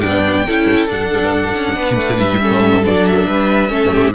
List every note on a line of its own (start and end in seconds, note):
0.00 0.47 B3
0.00 0.45 D4
0.00 0.45 D5
0.00 0.86 G5
0.45 0.87 C#4
0.45 0.88 E4
0.45 1.75 A4
0.87 1.52 D4
0.87 2.39 D4
0.87 2.18 F#5
1.55 1.76 C#4
1.76 1.95 B3
1.76 2.42 B4
1.95 2.17 A3
2.18 2.83 G3
2.18 2.83 E5
2.40 2.83 C#4
2.40 3.26 A4
2.83 3.27 F#3
2.83 3.69 D4
2.83 3.06 D5
3.06 4.11 E5
3.26 3.70 G3
3.26 3.69 B4
3.69 4.11 A3
3.69 4.11 C#4
3.69 3.91 A4
3.91 4.11 G4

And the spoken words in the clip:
denenmemiş beşlerin denenmesi, kimsenin yıpranmaması. Ya burada